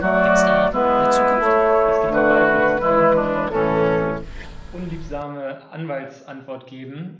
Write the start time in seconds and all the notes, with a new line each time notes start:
0.00 F#3 A3 F#4 D5
0.73 G#3 B3 E4 B4
1.39 A3 C#5
2.08 D3 F#4 B4
2.79 E3 G#3 E4
3.15 D4
3.48 A2 E3 C#4 A4